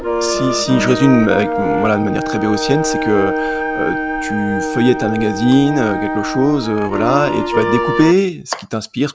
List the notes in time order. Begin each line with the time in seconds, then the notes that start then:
0.00 A#3 F4 A#4 D5
0.33 G#3
0.63 G3 D#4 D#5
0.96 D#3
1.26 A#3 F5
1.57 D4
1.88 D#3 D#4 G5
5.63 D#4
6.62 G#5
6.88 D4 F4 A#5
7.50 A#3 D5